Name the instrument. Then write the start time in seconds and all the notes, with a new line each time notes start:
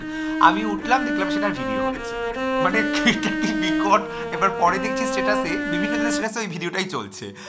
cello
0.00 D#4
0.81 D4
1.55 C4
1.96 A#3
2.34 C4
2.70 D4
3.12 D#4
3.89 A#3
4.69 C4
5.47 D4